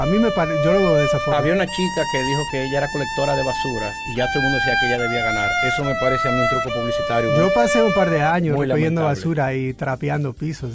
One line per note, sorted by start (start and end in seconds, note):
0.01 1.67 D5
1.67 2.49 A#5
2.49 4.16 A5
4.17 4.98 G5
4.98 5.81 F5
5.83 6.66 E5
6.67 8.32 D5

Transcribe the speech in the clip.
A mí me parece, yo lo veo de esa forma. Había una chica que dijo que ella era colectora de basuras y ya todo el mundo decía que ella debía ganar. Eso me parece a mí un truco publicitario. Yo pasé un par de años recogiendo basura y trapeando pisos.